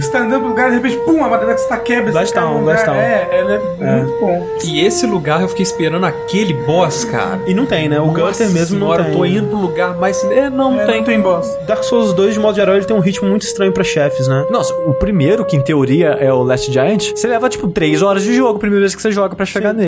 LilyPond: \new Staff \with { instrumentName = "horn" } { \time 4/4 \tempo 4 = 103 a'4. ais'8 c''4 ais'4~ | ais'4 c''4. ais'4 a'8 | f'4 ais'2.~ | ais'2. gis'8 g'8 |
gis'8 ais'8 c''4 cis''2 | c''4 cis''8 dis''8 cis''8 b'8 ais'4 | c''2 cis''4 gis'4~ | gis'2~ gis'8 g'8 gis'4 | }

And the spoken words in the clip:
Você tá andando pelo lugar e de repente, pum, a madeira que você tá quebra. Blast lugar. Blast Town. É, ele é, muito bom. E esse lugar eu fiquei esperando aquele boss, cara. E não tem, né? O Nossa Gutter mesmo senhora, não tem. eu tô indo pro lugar mais. É, não É, tem. Não tem boss. Dark Souls 2, de modo geral, ele tem um ritmo muito estranho pra chefes, né? Nossa, o primeiro, que em teoria é o Last Giant, você leva tipo 3 horas de jogo a primeira vez que você joga pra chegar nele.